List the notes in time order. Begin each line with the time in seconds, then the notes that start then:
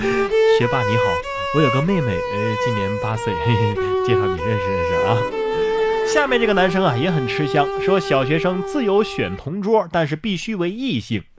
0.01 G4
0.30 A4
0.59 B4
1.22 C#5
1.88 B4
3.14 A#4
3.75 F#4
4.38 B4
5.30 A4
6.26 G4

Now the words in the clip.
学霸你好，我有个妹妹，呃，今年八岁，嘿嘿，介绍你认识认识啊。下面这个男生啊也很吃香，说小学生自由选同桌，但是必须为异性。